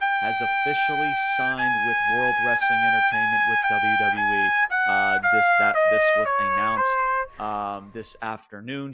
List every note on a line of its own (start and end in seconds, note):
0.00 1.57 G5
1.57 2.60 G#5
2.60 3.11 G5
3.11 3.63 G#5
3.63 4.15 G5
4.15 4.67 G#5
4.70 5.22 F#5
5.22 5.74 F5
5.74 6.25 D#5
6.25 6.76 C#5
6.76 7.29 C5